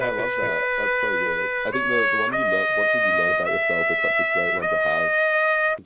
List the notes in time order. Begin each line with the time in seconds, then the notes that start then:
0.00 B4
1.72 C#5
2.31 D#5
3.45 E5
4.61 D#5